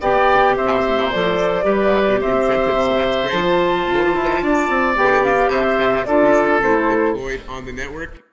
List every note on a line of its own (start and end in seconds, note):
0.00 0.55 B3
0.00 1.11 G4
0.00 0.55 D5
0.00 0.55 G5
0.56 1.12 C4
0.56 1.64 C5
0.56 1.11 E5
1.11 1.64 F3
1.11 1.62 A4
1.11 2.21 D5
1.62 2.19 G3
1.62 3.27 G4
1.62 2.19 B4
2.20 2.72 C4
2.20 4.41 C5
2.20 3.29 E5
2.72 3.27 C3
3.29 3.86 F3
3.29 4.95 F4
3.29 4.94 A5
3.86 4.14 F4
4.14 4.41 E4
4.41 4.69 D4
4.41 5.50 D5
4.69 4.96 C4
4.95 5.49 B3
4.95 6.05 G4
4.95 5.23 G5
5.23 5.51 F5
5.49 6.04 C4
5.49 6.06 C5
5.49 6.04 E5
6.04 6.62 D4
6.04 6.62 F4
6.04 7.17 A4
6.04 6.59 D5
6.62 7.17 A3
6.62 7.17 E4
6.62 7.17 C5